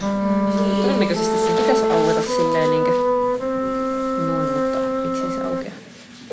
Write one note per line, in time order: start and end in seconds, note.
0.00 1.13 G3
1.13 2.25 A3
2.25 3.38 B3
3.38 5.64 C4